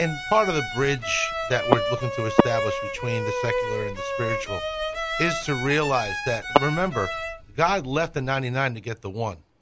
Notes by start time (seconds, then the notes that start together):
0.00 F#5
1.01 E5
1.50 D5
1.99 C#5
2.96 B4
3.95 C#5
4.46 D#5
4.94 E5
5.45 F#5
5.68 G#5
5.81 A5
5.92 G#5
6.41 F#5
6.91 E5